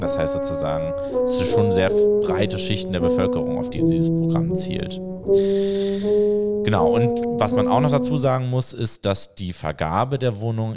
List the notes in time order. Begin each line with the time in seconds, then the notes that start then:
0.01 C#4
1.12 B3
1.50 A#3
1.88 G#3
2.25 F#3
2.99 B3
3.78 E3
4.48 F#3
5.26 G3
6.02 G#3
6.77 A#3
7.50 B3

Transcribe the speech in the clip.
Das heißt sozusagen, es sind schon sehr breite Schichten der Bevölkerung, auf die dieses Programm zielt. Genau, und was man auch noch dazu sagen muss, ist, dass die Vergabe der Wohnung